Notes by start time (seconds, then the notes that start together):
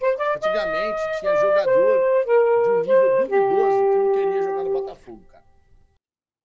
0.00 C5
0.17 D5
0.41 D#5
1.22 D5
1.64 C5
2.25 A#4
2.86 C5
3.27 G4